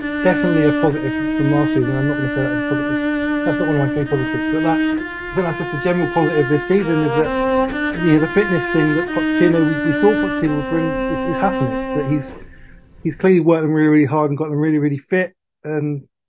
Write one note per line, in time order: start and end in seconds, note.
0.00 0.91 D4
0.91 1.81 D#4
1.81 4.06 D4
4.06 4.97 D#4
4.98 6.80 F4
6.81 7.24 A#3
7.24 7.69 C4
7.71 7.94 D4
7.96 8.17 D#4
8.17 9.07 F4
9.07 9.52 D#4
9.53 10.44 D4
10.46 12.28 C4